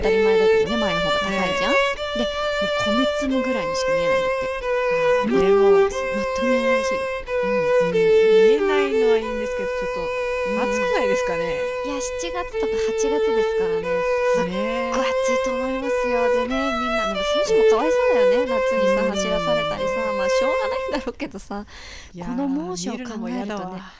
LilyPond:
\new Staff \with { instrumentName = "violin" } { \time 4/4 \tempo 4 = 91 a'4 d''4 cis''4 d''4~ | d''4 c''2 b'4 | g'4 c''2 b'4 | a'4 g'8 a'8 b'2~ |
b'2. a'4~ | a'4 b'4 c''2 | b'4 e''4 d''8 a'8 b'4 | c''4 d''4 c''2 | }